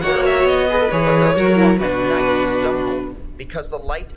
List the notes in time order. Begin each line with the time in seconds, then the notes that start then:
0.00 A#3 F#4 C#5 F#5
0.25 E5
0.43 B3 D#5
0.68 G#4 B4
0.79 A4
0.91 E3 G#4 C#5
1.35 F#3 F#4 A#4
1.56 E4
1.77 B2 D4 F#4 B4